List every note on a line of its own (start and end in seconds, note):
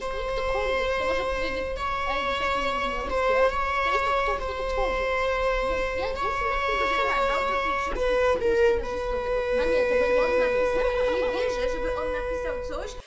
0.00 1.76 C5
1.76 3.08 C#5
3.09 3.50 C5
3.50 4.38 C#5
4.39 6.15 C5
6.15 7.92 C#5
7.95 8.39 B4
8.40 8.82 A#4
8.82 13.00 B4